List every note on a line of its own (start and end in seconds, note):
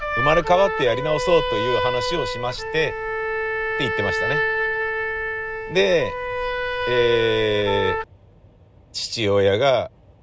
0.00 0.42 D5
0.43 0.85 A4
0.85 2.54 B4
2.58 5.96 A4
5.98 7.65 B4
7.65 8.04 A4